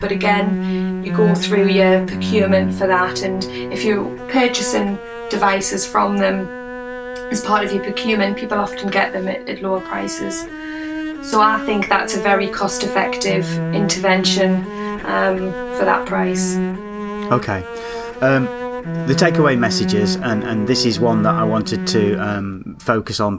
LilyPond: \new Staff \with { instrumentName = "cello" } { \time 4/4 \tempo 4 = 86 fis4. f8 fis4 fis,4 | b,2 b4 ais4 | b1~ | b2 e'4 dis'4 |
cis'4 a4 b4 e4 | fis4 gis8 ais8 b4 fis4 | gis4 ais4 b4 e4 | fis4 b,4 e4 fis4 | }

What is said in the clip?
But again, you go through your procurement for that, and if you're purchasing devices from them as part of your procurement, people often get them at, at lower prices. So I think that's a very cost effective intervention um, for that price. Okay. Um, the takeaway messages, and, and this is one that I wanted to um, focus on